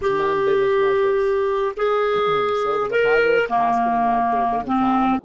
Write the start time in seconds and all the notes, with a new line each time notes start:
0.01 G4
1.76 G#4
2.90 A#4
3.49 A#3
4.66 C4